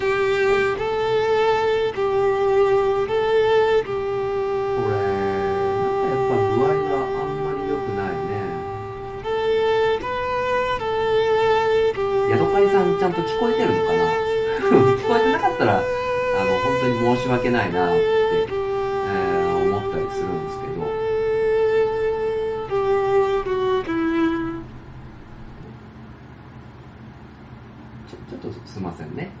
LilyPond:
\new Staff \with { instrumentName = "violin" } { \time 4/4 \tempo 4 = 78 g'4 a'4. g'4. | a'4 g'2.~ | g'1 | a'4 b'4 a'4. g'8~ |
g'4 a'2 g'8 a'8 | b'2. a'4 | g'2. a'4~ | a'4. g'4 fis'8 e'4 | }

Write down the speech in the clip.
いしょこれなんかやっぱ具合があんまり良くないね。ヤドカリさんちゃんと聞こえてるのかな？聞こえてなかったらあの本当に申し訳ないなって、えー、思ったりするんですけどちょっとすいませんね。